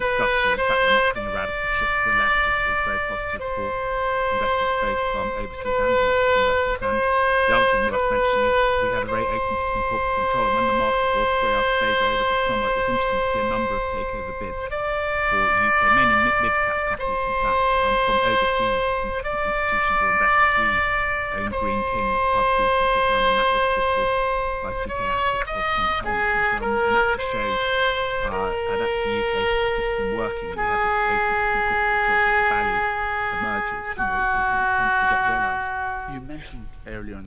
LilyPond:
\new Staff \with { instrumentName = "oboe" } { \time 4/4 \tempo 4 = 53 b'8 c''8 d''2 c''4~ | c''4 b'4 c''4 b'4 | c''1~ | c''4 d''2 c''4~ |
c''4 d''2 c''4~ | c''2 cis''8 dis''8 gis'8 ais'8 | c''4 ais'2 gis'4~ | gis'2 fis'2 | }